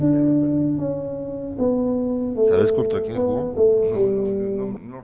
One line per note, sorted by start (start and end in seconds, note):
0.00 0.78 D4
0.78 1.56 C#4
1.58 2.35 B3
2.35 3.14 A3
3.15 3.54 B3
3.56 3.94 A3
3.94 4.73 G3